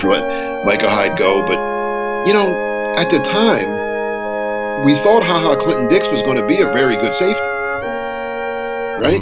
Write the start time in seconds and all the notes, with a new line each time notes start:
0.00 A#3 C#4 C#5 G5
0.61 D#4
1.20 G#3 F4 G#5
2.40 D#4 C5
3.01 C#4
3.60 D#4 A#4
4.22 C5
5.40 G#4 D#5
6.58 C#4 C#5 F5
7.81 A#3 A#4 G5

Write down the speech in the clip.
for letting Micah Hyde go. But you know, at the time, we thought Ha Ha Clinton-Dix was going to be a very good safety, right?